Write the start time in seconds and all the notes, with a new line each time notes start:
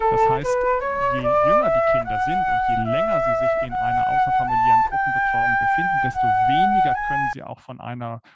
0.00 A4
0.43 B4
0.80 C#5
1.22 D5
1.62 E5
2.04 F#5
2.84 E5
3.69 F#5
4.47 A5
4.91 G5
6.12 F#5
6.94 G#5